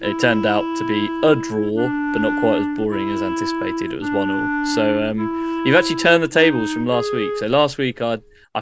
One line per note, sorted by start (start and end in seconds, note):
0.00 1.71 E4
1.72 2.87 D4
2.87 3.98 E4
3.98 5.12 D4
5.14 6.29 E4
6.30 6.87 D#4
6.87 7.44 G#4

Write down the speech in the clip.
it turned out to be a draw, but not quite as boring as anticipated. It was 1 0. So um, you've actually turned the tables from last week. So last week I I